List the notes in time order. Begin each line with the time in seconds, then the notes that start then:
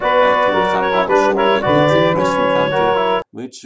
0.00 B3 F#4 B4 D5
0.51 F#3 A#4
0.81 C#5
0.92 E4
1.06 G3 D4 B4
1.35 E4 A#4 C#5
1.61 D3 F#4 B4 D5
1.88 E3 G4
2.16 F#3 C#4 C#5
2.70 F#4 A#4
2.95 E4